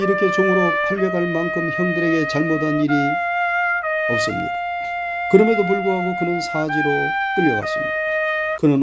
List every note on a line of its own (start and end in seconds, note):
0.00 0.95 D5
0.96 2.87 D#5
2.87 3.82 F5
3.82 4.29 D#5
4.29 6.67 F5
6.68 7.62 G5
7.62 8.57 D#5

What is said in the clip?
이렇게 종으로 팔려갈 만큼 형들에게 잘못한 일이 없습니다. 그럼에도 불구하고 그는 사지로 끌려갔습니다. 그는